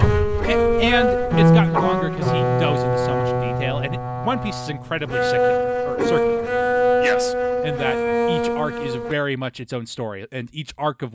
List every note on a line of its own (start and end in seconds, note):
0.00 0.43 G#3
0.44 0.87 A#3
0.87 1.31 B3
1.31 1.76 E3
1.79 2.22 F#3
2.22 5.11 B2
5.11 5.99 B3
6.01 6.45 A#3
6.45 7.78 B3
7.78 9.11 A#3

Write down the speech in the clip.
And it's gotten longer because he goes into so much detail and one piece is incredibly secular or circular. Yes, And that each arc is very much its own story and each arc of